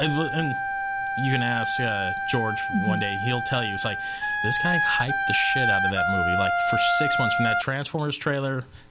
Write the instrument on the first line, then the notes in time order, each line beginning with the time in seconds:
clarinet
0.00 G5
4.20 G#5
5.07 G5
5.95 F5